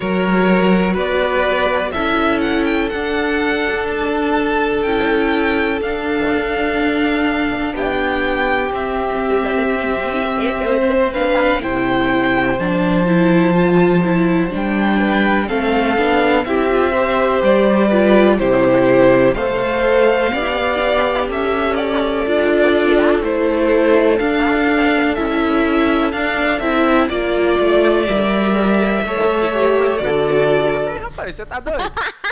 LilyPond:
<<
  \new Staff \with { instrumentName = "violin" } { \time 4/4 \tempo 4 = 62 cis''4 d''4 e''8 fis''16 g''16 fis''4 | a''4 g''4 f''2 | g''4 e''2~ e''8 f''8 | g''4 a''2 g''4 |
f''4 e''4 d''4 c''4 | f''2 e''8 d''4. | c''4 f''4 e''4 f''8 e''8 | d''4 e''2 d''4 | }
  \new Staff \with { instrumentName = "violin" } { \time 4/4 ais'4 b'4 a'2~ | a'1 | g'2. c''8 b'8 | c''2.~ c''8 b'8 |
a'4 g'8 c''4 b'8 g'4 | c''4 d''4 a'2~ | a'1 | d''2 cis''4 a'4 | }
  \new Staff \with { instrumentName = "viola" } { \time 4/4 fis'2 e'4 d'4~ | d'4 e'4 d'2~ | d'4 c'2~ c'8 d'8 | e'4 d'8 e'8 f'8 e'8 d'4 |
c'8 d'8 e'16 f'16 g'4 f'8 e'4 | a'4 g'2 f'4 | e'4 d'4 e'4 d'8 e'8 | f'4 ais'4 a'8 g'8 fis'4 | }
  \new Staff \with { instrumentName = "cello" } { \time 4/4 fis4 b4 cis'4 d'4~ | d'4 cis'4 d'2 | b4 c'2. | c4 f2 g4 |
a8 b8 c'4 g4 c4 | a4 b4 cis'4 d'4 | a4 d'4 cis'4 d'8 c'8 | ais8 a8 g4 a4 d4 | }
>>